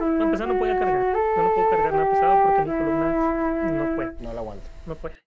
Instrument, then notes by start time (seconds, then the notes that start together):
flute
0.00 E4
0.43 F#4
1.14 A4
1.90 G4
2.66 E4